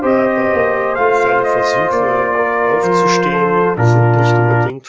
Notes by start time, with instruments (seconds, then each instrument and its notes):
0.00 tuba C4, trombone G4, horn C5, trumpet D#5
0.53 tuba A#3
0.95 tuba A3, trombone F4, trumpet F5
1.43 trumpet D#5
1.90 tuba A#3, trumpet D5
2.35 horn A#4
2.82 tuba F3, trumpet C5
3.32 horn A4
3.76 tuba A#2, trombone D4, horn F4, trumpet A#4